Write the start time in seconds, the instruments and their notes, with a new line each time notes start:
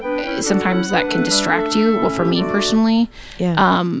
0.00 bassoon B3, clarinet D4 B4, oboe G5
0.24 bassoon C#4, clarinet E4
0.40 bassoon D4, clarinet F#4 A4, oboe F#5
0.66 bassoon C#4, clarinet E4
0.88 bassoon B3, clarinet D4 B4
1.06 bassoon A3
1.29 bassoon G3, oboe E5
1.49 bassoon A3, clarinet A4
1.93 bassoon A2, clarinet C#4
2.17 clarinet G4
2.34 bassoon D3, clarinet A3 F#4, oboe D5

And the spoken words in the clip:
eh, Sometimes that can distract you. Well, for me personally, yeah.